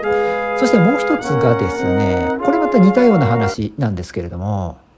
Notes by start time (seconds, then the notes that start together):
0.00 G#3 G#4 B4 F5
1.19 A#3 C#4 A#4 F#5
1.78 C4 D#4
2.37 C#4 F4 G#4 F5
2.95 F#4 A#4